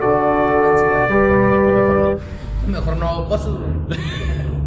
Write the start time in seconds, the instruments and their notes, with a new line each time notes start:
0.00 bassoon D3, trombone F#4, horn A4, trumpet D5
1.08 bassoon G3, trombone G4, horn B4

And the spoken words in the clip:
No, no me entra una ansiedad y un pánico. Mejor no, mejor no hago cosas, güey.